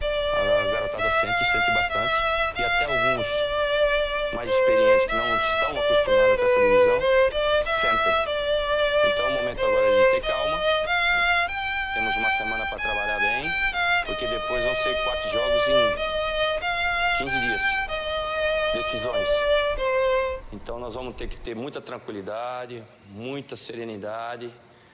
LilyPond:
\new Staff \with { instrumentName = "violin" } { \time 4/4 \tempo 4 = 94 d''4. e''8 f''4 e''4 | f''8 e''8 d''2 c''4 | e''4 d''8 c''8 b'4 c''8 d''8 | e''4 d''2 c''4 |
dis''4 f''4 g''2 | gis''4 g''8 f''8 dis''2 | d''4 dis''4 f''4 g''4 | dis''2 d''4 c''4 | }